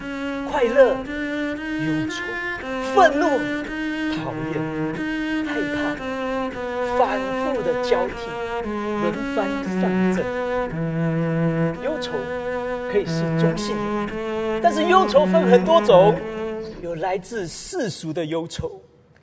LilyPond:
\new Staff \with { instrumentName = "cello" } { \time 4/4 \tempo 4 = 115 cis'4 c'4 d'4 dis'4 | f'4 c'4 d'4 dis'4 | dis4. dis'4 d'4 c'8~ | c'8 b4 c'4 b4 ais8~ |
ais8 gis4 cis'4 fis4 b8~ | b8 e2 b4.~ | b4 e4 gis4 a4 | gis4 fis4 gis8 e8 a4 | }